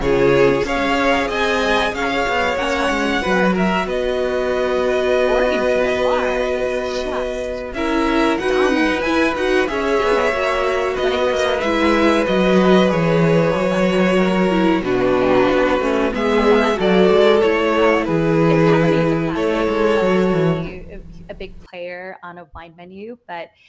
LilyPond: <<
  \new Staff \with { instrumentName = "violin" } { \time 4/4 \tempo 4 = 93 cis''4 f''4 gis''4 f''4 | fis''4. e''8 dis''2~ | dis''1 | e''4 fis''4 gis''8 fis''8 e''4~ |
e''4 dis''4 e''4 dis''4 | cis''2. b'4~ | b'4 e''4 d''4 cis''4 | b'2 cis''2 | }
  \new Staff \with { instrumentName = "violin" } { \time 4/4 gis'4 cis''4 dis''4 cis''4~ | cis''4 b'8 ais'8 b'2~ | b'1 | ais'4 b'2 cis''4~ |
cis''4 b'2.~ | b'2 ais'4 fis'4~ | fis'4 gis'4 a'2 | gis'2 a'2 | }
  \new Staff \with { instrumentName = "viola" } { \time 4/4 f'4 gis'2. | cis'4 fis'2.~ | fis'1 | e'4 fis'8 dis'8 e'8 fis'8 gis'4 |
fis'2 e'4 fis'4 | gis'4 fis'4. e'8 d'4~ | d'8 cis'8 b4 fis'4 e'4~ | e'2. fis'4 | }
  \new Staff \with { instrumentName = "cello" } { \time 4/4 cis4 cis'4 c'4 cis'8 b8 | ais8 gis8 fis4 b2~ | b1 | cis'4 dis'4 e'8 dis'8 cis'8 b8 |
ais4 b8 ais8 gis4 fis4 | e4 fis2 b,4 | b8 a8 gis4 fis8 gis8 a4 | e2 a8 gis8 fis8 e8 | }
>>